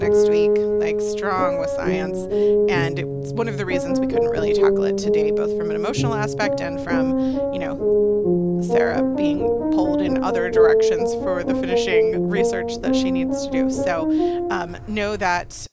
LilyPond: \new Staff \with { instrumentName = "tuba" } { \time 4/4 \tempo 4 = 131 gis2. cis'4 | fis4 gis4 cis2 | cis'8 c'8 ais8 gis8 g4 gis4~ | gis4 cis4 cis'4 c'4 |
cis'4 gis4 f4 ais8 c'8 | d'8 ais8 dis'8 d'8 c'8 ais8 a4 | ais8 cis'8 c'8 ais8 a8 f8 ais4 | c'4 cis'8 c'8 cis'8 dis'8 f'4 | }